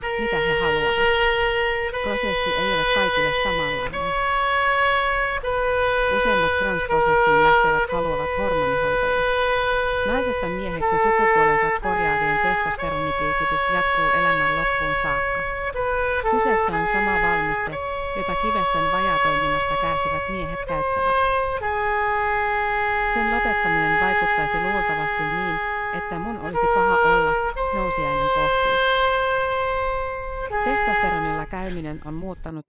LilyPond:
\new Staff \with { instrumentName = "oboe" } { \time 4/4 \tempo 4 = 61 ais'2 b'2 | cis''4. b'4. ais'4 | b'2. a'4 | gis'4 cis''2. |
b'8 a'8 gis'4 cis''2~ | cis''4 c''4 gis'2~ | gis'2. ais'4 | c''2. gis'4 | }